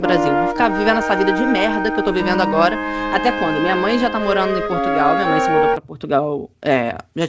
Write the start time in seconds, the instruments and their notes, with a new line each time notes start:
0.00 bassoon D4, clarinet F4, oboe A#4, flute F5
0.53 clarinet D#4, bassoon D#4, flute G5
2.14 bassoon G3, flute A#5
2.54 oboe C5, flute G#5
2.68 bassoon G#3
4.15 clarinet G#4, flute D#5
4.69 bassoon C#4, oboe C#5, flute F5
5.22 bassoon C4, clarinet A#4, flute G5
5.52 bassoon A#3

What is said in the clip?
Brasil, vou ficar vivendo essa vida de merda que eu tô vivendo agora. Até quando? Minha mãe já tá morando em Portugal, minha mãe se mudou pra Portugal é, já